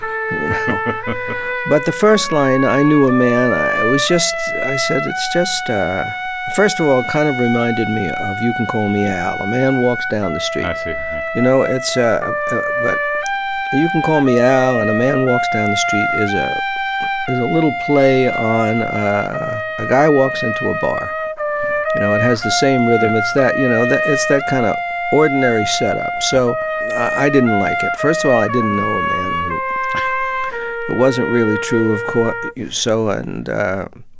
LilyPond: \new Staff \with { instrumentName = "trumpet" } { \time 4/4 \tempo 4 = 59 a'4 b'4 cis''4 d''4 | e''4 fis''2.~ | fis''2 e''2 | d''4 g''4 dis''4 f''4 |
g''4 f''2 dis''4~ | dis''4 d''8 dis''8 f''4 dis''4 | f''2 dis''4 f''8 dis''8 | cis''4 c''4 ais'2 | }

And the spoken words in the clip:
you know. but the first line, I knew a man. I was just, I said, it's just. Uh, First of all, it kind of reminded me of "You Can Call Me Al." A man walks down the street. I see. Yeah. You know, it's uh, uh, but you can call me Al, and a man walks down the street is a is a little play on uh, a guy walks into a bar. You know, it has the same rhythm. It's that you know that it's that kind of ordinary setup. So I, I didn't like it. First of all, I didn't know a man who. It wasn't really true, of course. So and.